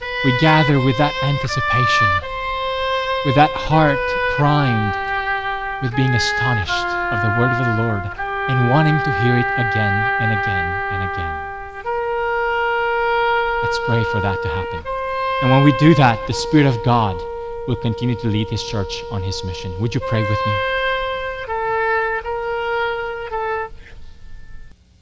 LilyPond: \new Staff \with { instrumentName = "oboe" } { \time 4/4 \tempo 4 = 81 b'4 c''4 d''4 c''4~ | c''4 b'4 g'2 | gis'4 f'2 g'4~ | g'1 |
ais'1 | c''2 ais'2~ | ais'2. c''4~ | c''4 a'4 ais'4. a'8 | }